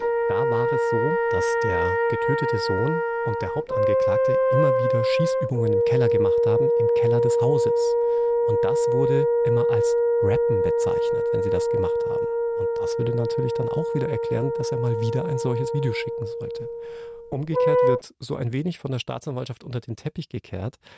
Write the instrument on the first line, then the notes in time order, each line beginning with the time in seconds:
horn
0.00 A#4
3.68 C5
5.54 A#4
17.52 B4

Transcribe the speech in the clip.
da war es so, dass der getötete Sohn und der Hauptangeklagte immer wieder Schießübungen im Keller gemacht haben, im Keller des Hauses. Und das wurde immer als Rappen bezeichnet, wenn sie das gemacht haben. Und das würde natürlich dann auch wieder erklären, dass er mal wieder ein solches Video schicken sollte. Umgekehrt wird so ein wenig von der Staatsanwaltschaft unter den Teppich gekehrt,